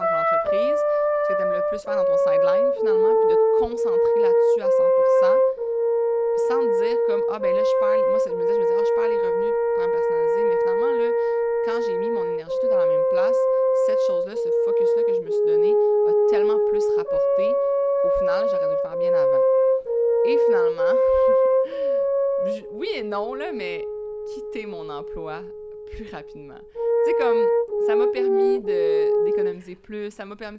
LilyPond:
\new Staff \with { instrumentName = "horn" } { \time 4/4 \tempo 4 = 65 e''8 d''4. cis''4 a'4 | ais'4 c''4 ais'2 | c''4 ais'2.~ | ais'4. c''2 ais'8~ |
ais'8 gis'2 cis''4.~ | cis''8 c''4 ais'4 c''4 cis''8~ | cis''8 gis'2.~ gis'8~ | gis'4 ais'4 gis'8 g'8 gis'4 | }